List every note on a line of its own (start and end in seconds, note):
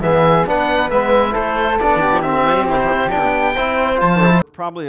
0.00 0.44 E3
0.00 0.46 B3
0.00 0.47 G#4
0.00 0.46 E5
0.46 0.90 B3
0.46 0.90 D4
0.46 1.33 B4
0.46 0.90 F#5
0.90 1.34 G#3
0.90 1.30 B3
0.90 1.34 E5
1.30 1.80 A3
1.30 1.74 E4
1.30 1.99 A4
1.30 1.79 C5
1.79 2.22 B3
1.79 2.23 D4
1.79 2.21 D5
2.00 3.54 G4
2.21 3.10 C4
2.21 2.67 C4
2.21 2.65 E5
2.67 3.09 E4
2.67 3.10 C5
3.09 3.56 B3
3.09 3.54 D4
3.09 3.99 G5
3.55 4.01 C4
3.55 3.96 E4
3.55 4.42 C5
3.96 4.42 F3
3.96 4.18 F4
3.96 4.42 A5
4.23 4.42 E4